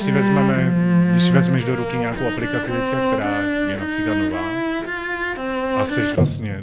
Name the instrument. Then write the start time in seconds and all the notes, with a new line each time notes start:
cello
0.00 G3
0.55 F3
1.58 A#3
2.16 D#4
2.41 D4
2.68 C4
3.21 D4
3.78 D#4
4.31 E4
4.85 F4
5.36 C4
5.89 D4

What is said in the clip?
si vezmeme, když vezmeš do ruky nějakou aplikaci teďka, která je například nová a jsi vlastně